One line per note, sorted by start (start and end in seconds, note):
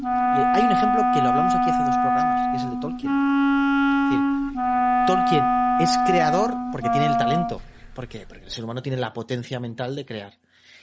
0.00 3.00 B3
3.02 4.52 C#4
4.53 6.78 B3
6.78 7.53 A#3